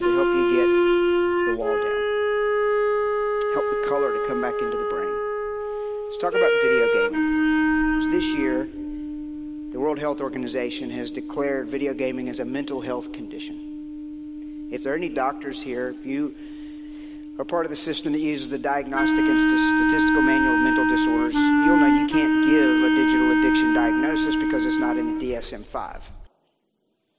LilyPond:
\new Staff \with { instrumentName = "clarinet" } { \time 4/4 \tempo 4 = 76 f'2 gis'2~ | gis'1 | ais'4 dis'2 d'4~ | d'1~ |
d'1~ | d'1 | dis'2. d'4 | dis'1 | }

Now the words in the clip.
to help you get the wall down, help the color to come back into the brain. Let's talk about video gaming. It was this year the World Health Organization has declared video gaming as a mental health condition. If there are any doctors here, if you are part of the system that uses the Diagnostic and Statistical Manual of Mental Disorders, you'll know you can't give a digital addiction diagnosis because it's not in the DSM 5.